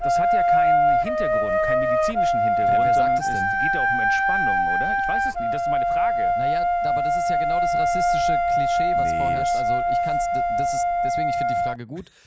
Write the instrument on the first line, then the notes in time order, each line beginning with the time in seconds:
flute
0.00 F5
1.04 D#5
2.13 F5
3.19 G5
5.34 F5